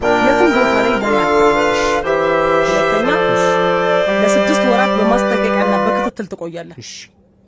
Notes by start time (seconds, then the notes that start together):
0.00 A#2 D4 A#4 G5
0.50 C3 E4
1.00 D3 F4 A4 F5
1.54 B4
2.02 E3 G4 C5 E5
3.03 F3 A4 D5
4.05 G3 G4
5.08 B4
5.58 F4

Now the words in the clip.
የትም ቦታ ላይ ላይ አልፈልግም። ሁለተኛ ለስድስት ወራት በማስጠንቀቂያና በክትትል ትቆያለህ።